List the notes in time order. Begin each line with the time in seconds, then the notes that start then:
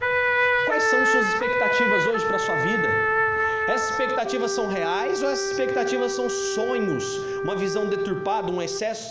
0.01 B4
0.70 A4
1.41 B4
2.13 A4
4.23 G4